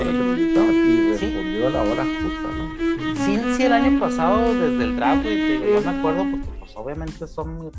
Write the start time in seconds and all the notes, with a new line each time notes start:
0.00 B3
0.37 E4
1.16 D#4
2.78 E4
2.99 D#4
3.16 C#4
3.42 B3
3.60 C#4
4.02 B3
5.02 C#4
5.23 D#4
5.62 G#3
5.82 C#4